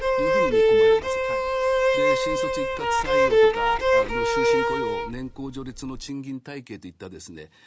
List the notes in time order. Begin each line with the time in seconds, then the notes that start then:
0.00 C5
0.51 A4
1.02 C5
2.79 A#4
3.05 C5
3.30 A4
3.54 A#4
3.80 C5
4.08 A#4